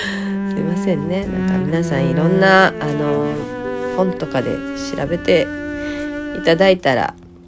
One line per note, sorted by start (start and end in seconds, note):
0.02 1.25 G3
1.25 1.67 F#3
1.71 2.55 E3
2.56 3.36 A3
3.36 4.21 B3
4.21 5.06 C#4
5.06 6.75 D4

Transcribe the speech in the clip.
すいませんね。なんか皆さんいろんなあの本とかで調べていただいたら